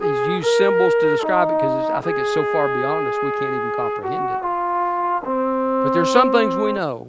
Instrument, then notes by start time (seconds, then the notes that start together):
trombone
0.00 G#4
0.42 A#4
1.22 D#4
2.03 G#4
4.03 F#4
4.42 F4
5.24 C4